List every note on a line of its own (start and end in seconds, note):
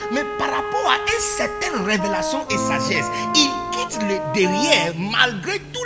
0.00 1.95 G#4
1.97 2.46 D#4
2.46 2.93 C4
2.93 3.91 F4
3.92 4.40 D#4
4.42 4.89 D4